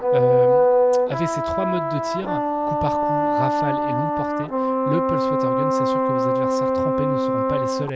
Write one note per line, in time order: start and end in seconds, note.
0.00 1.10 B3
1.10 2.23 E4
2.25 4.48 D4
4.48 7.87 C4